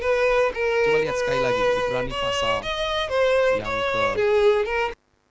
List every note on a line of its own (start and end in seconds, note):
0.00 0.52 B4
0.54 1.05 A#4
1.05 2.08 B4
2.10 2.61 C#5
2.62 3.09 D#5
3.09 3.60 C5
3.64 4.15 C#5
4.15 4.65 G#4
4.65 4.91 A#4